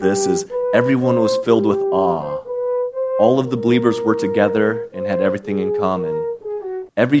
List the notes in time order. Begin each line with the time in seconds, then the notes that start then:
0.00 G4
0.50 B4
1.00 C5
1.46 G4
2.20 C5
2.45 B4
2.92 C5
3.44 A#4
4.92 C5
5.43 G#4
5.90 A#4
6.41 G#4
6.61 F#4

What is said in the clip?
this is everyone was filled with awe. All of the believers were together and had everything in common. Every